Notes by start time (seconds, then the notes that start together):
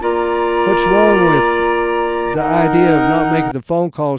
0.00 A#3 F4 D5 A#5
2.35 D#4 A#4 F#5